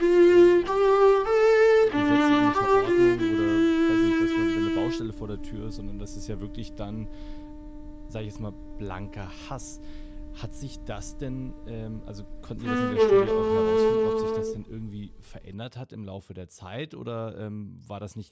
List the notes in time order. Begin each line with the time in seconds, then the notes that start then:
0.00 F4
0.66 G4
1.25 A4
1.92 D4
2.54 G4
2.87 F4
3.18 E4
5.06 D4
12.65 B3
12.96 A3
13.09 G3
13.27 A3